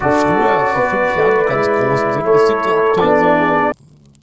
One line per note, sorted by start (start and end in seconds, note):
0.00 0.39 D4
0.00 1.45 F#4
0.00 0.74 A4
0.00 2.24 D5
0.40 0.75 C#4
0.74 1.12 B3
0.74 2.24 B4
1.15 1.50 A3
1.45 2.24 G#3
1.45 2.95 E4
2.24 2.99 A3
2.24 3.38 A4
2.24 2.99 C#5
2.99 3.72 B3
2.99 3.72 D4
2.99 3.72 D5
3.38 3.72 G#4